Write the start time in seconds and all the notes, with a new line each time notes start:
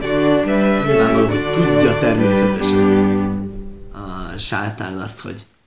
0.00 D3 D4 F#4 D5
0.44 G3 B4 E5
0.83 A3 C#4 A4
1.09 G4
1.28 D3 D4 F#4 D5
2.16 G3 G4 B4
2.57 G2 B3 D4 G4